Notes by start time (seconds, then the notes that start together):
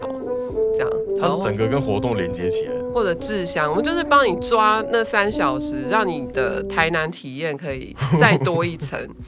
0.00 C4
0.25 B3
0.54 A3
1.05 G3
1.59 C4
2.11 B3
2.38 A3
2.65 B3
3.19 C#4
3.73 D4
4.22 B3
4.77 C#4
5.32 D4
5.81 B3
6.34 G3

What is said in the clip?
这样，它是整个跟活动连接起来，或者志向，我们就是帮你抓那三小时，让你的台南体验可以再多一层。